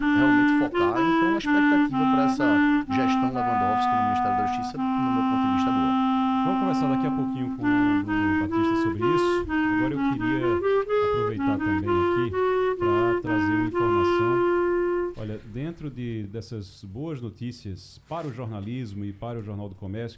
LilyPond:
\new Staff \with { instrumentName = "clarinet" } { \time 4/4 \tempo 4 = 127 d'4. f'8 e'4 d'4 | c'4 d'4 c'4 b4~ | b2 c'2~ | c'1 |
d'4 dis'4 e'4 f'4 | dis'4 cis'8 dis'8 f'8 g'8 gis'4 | cis'8 dis'8 f'4 fis'4 f'4 | dis'4 f'2. | }